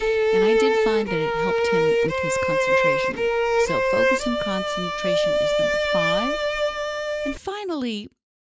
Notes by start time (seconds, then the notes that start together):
0.00 A4
1.06 A#4
2.08 C5
3.16 A#4
3.67 C5
4.19 D5